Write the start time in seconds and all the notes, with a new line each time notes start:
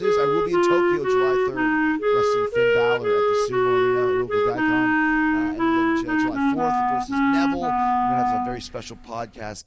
0.00 G#4
0.49 F4
1.00 F#4
1.53 D#4
1.99 G#4
2.51 A#4
3.00 G#4
3.48 F#4
4.27 G#4
4.54 D#4
5.55 E4
6.04 D#4
6.32 C#4
6.55 B3
7.07 C#4
7.58 B3